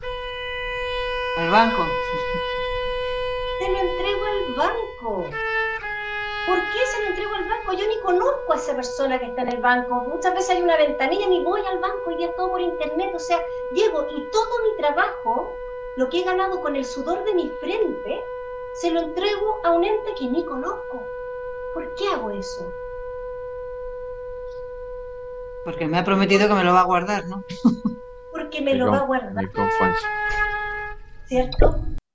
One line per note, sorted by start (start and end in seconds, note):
0.02 5.31 B4
5.31 5.79 A4
5.81 7.72 G#4
7.72 29.49 B4
29.55 30.02 A4
30.02 30.99 G#4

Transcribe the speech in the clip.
Al banco. Se lo entrego al banco. ¿Por qué se lo entrego al banco? Yo ni conozco a esa persona que está en el banco. Muchas veces hay una ventanilla, ni voy al banco y ya es todo por internet. O sea, llego y todo mi trabajo, lo que he ganado con el sudor de mi frente, se lo entrego a un ente que ni conozco. ¿Por qué hago eso? Porque me ha prometido que me lo va a guardar, ¿no? Porque me lo va a guardar. Hay confianza. ¿Cierto?